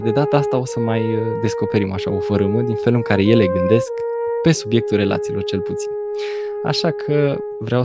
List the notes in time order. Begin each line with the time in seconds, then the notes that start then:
0.00 G#4
0.65 A#4
1.92 G#4
2.92 A#4
3.24 C5
3.86 A#4
4.52 G#4